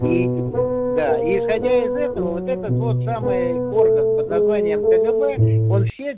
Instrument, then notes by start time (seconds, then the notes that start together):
tuba
0.00 B2
0.53 B3
1.07 A#3
1.61 B3
2.16 F#3
2.68 B2
3.22 B3
3.74 A3
4.29 G#3
4.82 A3
5.36 A2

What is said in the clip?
И да, и исходя из этого, вот этот вот самый орган под названием КГБ, он все